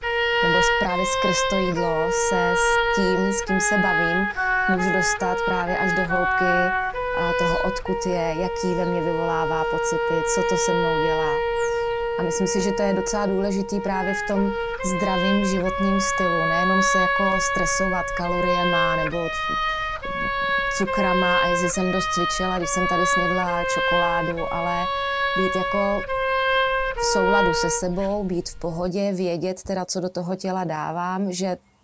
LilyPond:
\new Staff \with { instrumentName = "oboe" } { \time 4/4 \tempo 4 = 69 ais'4 c''4 ais'2 | gis'4 fis'8 gis'8 ais'8 gis'8 fis'4 | b'4 ais'2.~ | ais'1 |
gis'8 ais'8 c''4 cis''2~ | cis''4 c''4 dis''4 cis''4 | c''4 dis''4 cis''4 c''4 | cis''2 c''4 ais'4 | }